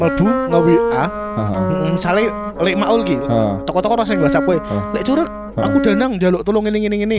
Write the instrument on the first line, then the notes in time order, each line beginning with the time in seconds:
bassoon
0.02 C#4
0.24 C4
0.49 A#3
1.00 G#3
1.52 F#3
2.01 G#3
2.54 C#3
4.05 C#4
4.50 G#3
5.56 C#4